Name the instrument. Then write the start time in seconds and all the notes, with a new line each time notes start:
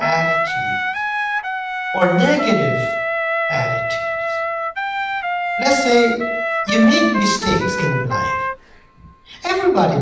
trumpet
0.00 E5
0.47 F#5
0.94 G#5
1.43 F#5
2.38 E5
4.75 G5
5.22 F5
6.19 E5
6.67 D5
7.14 C5
7.41 A4
7.59 B4
8.10 C5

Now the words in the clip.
attitudes or negative attitudes. Let's say you make mistakes in life. Everybody